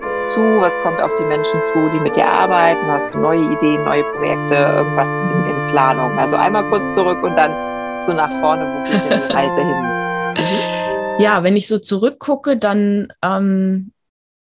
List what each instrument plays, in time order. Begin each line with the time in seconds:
0.00 tuba G#3, trombone F4, horn B4, trumpet D5
1.03 tuba A3, trombone E4, horn A4, trumpet C5
2.06 tuba A#3, trombone D4, trumpet D5
2.58 horn G4
3.11 tuba A3, trombone E4, horn A4, trumpet C#5
4.12 tuba D3, trombone F4, trumpet D5
6.19 tuba D4
6.77 tuba C4
7.24 tuba B3, horn D5, trumpet G5
8.27 tuba C4, trombone E4, horn C5
9.30 tuba F3, trombone F4, trumpet A5
9.83 horn A#4, trumpet G5
10.34 trombone D#4, horn C5, trumpet A5
10.85 tuba G3